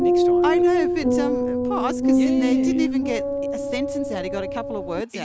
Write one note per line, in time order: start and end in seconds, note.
0.00 1.00 F4
1.03 2.02 B3
2.02 3.01 C4
3.01 5.00 C#4